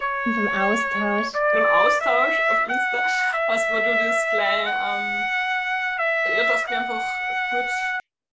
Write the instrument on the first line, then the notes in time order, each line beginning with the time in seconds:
trumpet
0.00 C#5
1.33 D5
2.00 E5
2.68 F#5
3.32 E5
4.65 F#5
5.98 E5
6.67 F#5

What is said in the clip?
Und beim Austausch. Beim Austausch auf Insta hast du das gleich, ähm, ja, du hast mir einfach gut